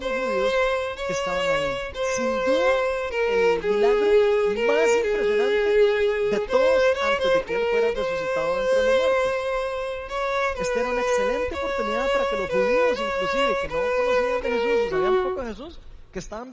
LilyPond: \new Staff \with { instrumentName = "violin" } { \time 4/4 \tempo 4 = 125 c''2 cis''2 | c''2~ c''8 ais'4 gis'8~ | gis'4. ais'4 gis'4.~ | gis'4. c''4 cis''8 c''8 ais'8~ |
ais'8 c''2.~ c''8~ | c''4 cis''4 b'2 | cis''2 b'4 cis''4~ | cis''8 b'4. ais'4 fis'4 | }